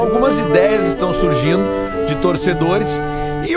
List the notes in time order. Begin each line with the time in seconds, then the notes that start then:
0.00 F#3 A3 A4 D5
0.24 D3 D4
0.47 A3 E5
0.59 C#4
0.72 G4
0.94 B3 D4 F#4 D5
1.17 A3
1.42 G3 B4 E5
1.91 A3 C#4 A4
2.40 D3 D4 F#5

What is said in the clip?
algumas ideias estão surgindo de torcedores. E